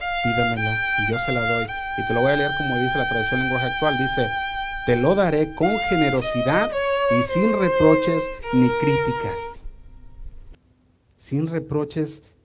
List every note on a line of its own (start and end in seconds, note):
0.00 0.56 F5
0.56 1.12 G5
1.12 1.67 F5
1.67 5.60 G5
5.62 6.18 F5
6.21 6.72 D#5
6.72 7.27 C#5
7.27 8.39 C5
8.42 9.54 A#4